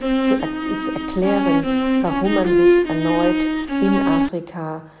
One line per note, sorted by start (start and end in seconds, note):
0.00 0.39 C4
0.39 1.21 D#4
1.23 1.63 C#4
1.63 2.04 C4
2.06 2.25 C#4
2.25 2.44 D#4
2.44 2.84 F4
2.84 3.66 D#4
3.68 4.29 C#4